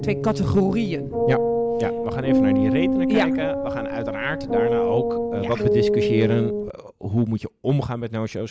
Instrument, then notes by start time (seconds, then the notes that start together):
tuba
0.00 C#3
1.12 A#3
2.26 C4
3.37 C#4
4.49 A#3
5.57 G#3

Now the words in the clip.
Twee categorieën. Ja, we gaan even naar die redenen Ja. kijken. We gaan uiteraard daarna ook eh, Ja. wat bediscussiëren. Eh, hoe moet je omgaan met no-shows?